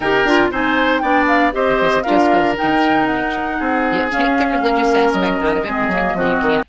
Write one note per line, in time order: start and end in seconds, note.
0.00 0.24 D#4
0.00 0.27 G4
0.00 0.50 A#4
0.00 0.49 G5
0.24 0.50 D4
0.24 0.51 F4
0.51 1.02 C4
0.51 1.02 D#4
0.51 1.01 C5
0.51 0.99 G#5
0.99 1.53 B3
0.99 1.52 D4
0.99 1.53 D5
0.99 1.24 G5
1.27 1.53 F5
1.52 2.05 C4
1.52 2.03 G4
1.52 2.03 C5
1.52 2.02 D#5
2.02 2.56 D4
2.02 2.55 F4
2.02 3.57 A#4
2.02 2.54 F5
2.56 4.10 D#4
2.56 3.60 D#4
2.56 3.06 G5
3.06 4.08 F#5
3.58 4.11 C4
3.58 4.61 G#4
4.10 5.64 C#4
4.10 4.62 C#4
4.10 5.12 F5
4.62 5.13 A#3
4.62 5.66 A#4
5.12 5.39 F#3
5.12 6.63 D#5
5.40 5.64 D#3
5.64 5.87 G#3
5.64 5.91 C4
5.64 6.17 G#4
5.87 6.13 F#3
5.87 6.17 A#3
6.14 6.39 F3
6.14 6.63 C4
6.14 6.63 F#4
6.41 6.63 D#3